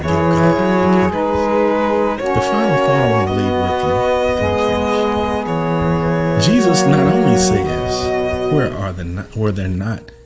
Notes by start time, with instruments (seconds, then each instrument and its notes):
0.00 cello E3, saxophone E4 G#4, violin C#5
0.57 cello F#3
1.09 cello G#3, saxophone D#4, violin B4
2.17 cello A#3, saxophone C#4 F#4, violin C#5
3.26 saxophone B3, cello B3, violin D#5
4.37 cello G#3, saxophone G#4
5.46 cello E3, violin C#5
6.52 saxophone A#3 F#4
6.58 cello F#3
7.63 cello B2, saxophone F#3, violin D#5